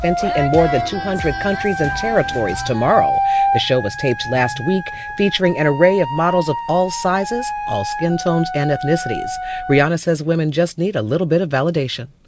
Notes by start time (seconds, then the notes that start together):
0.00 F5
0.92 G5
2.72 G#5
2.93 G5
3.60 G#5
5.41 A#5
7.20 G#5
8.08 F#5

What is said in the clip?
Fenty in more than 200 countries and territories tomorrow. The show was taped last week, featuring an array of models of all sizes, all skin tones, and ethnicities. Rihanna says women just need a little bit of validation.